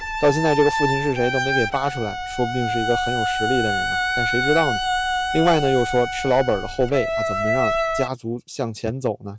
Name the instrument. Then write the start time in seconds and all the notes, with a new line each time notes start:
violin
0.00 A5
1.14 G5
1.71 F#5
6.93 E5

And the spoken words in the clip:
到现在这个父亲是谁都没给扒出来，说不定是一个很有实力的人啊，但谁知道呢？另外呢，又说吃老本的后辈啊，怎么能让家族向前走呢？